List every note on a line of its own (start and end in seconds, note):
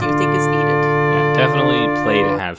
0.00 1.58 D3
0.00 2.39 F4
0.00 2.01 A4
0.00 2.39 D5
1.58 2.38 D4
2.03 2.39 B4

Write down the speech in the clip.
you think is needed. Yeah, definitely play to have